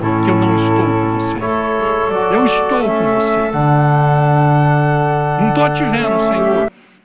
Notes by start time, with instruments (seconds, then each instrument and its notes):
0.00 double bass A2, trombone C#4, clarinet E4, flute A4
1.39 double bass A3, trombone E4, clarinet A4, flute C#5
1.78 double bass G#3
2.08 double bass F#3, trombone F#4, flute D5
2.81 double bass A3, trombone C#4, flute E5
3.52 double bass D3, trombone D4, flute F#5
5.97 double bass A3, trombone C#4, flute E5
6.35 clarinet G4